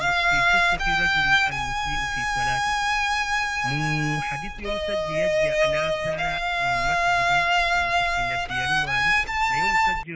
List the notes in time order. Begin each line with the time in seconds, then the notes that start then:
0.00 F5
0.79 G5
1.51 G#5
4.64 D#5
6.17 F5
8.48 F#5
8.86 G#5
9.27 A5